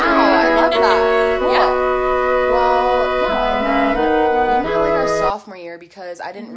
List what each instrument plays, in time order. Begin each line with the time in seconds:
0.00 bassoon C#4, clarinet E4, oboe G#4, flute E5
0.39 bassoon B3
0.71 bassoon A#3, clarinet F#4, oboe C#5
1.37 bassoon B3, oboe B4, flute D#5
3.27 bassoon G#3, clarinet B3, flute E5
3.61 clarinet C#4
3.94 bassoon D#3, clarinet D#4, flute F#5
4.30 clarinet B3
4.62 bassoon E3, clarinet G#4, flute E5
4.97 flute D#5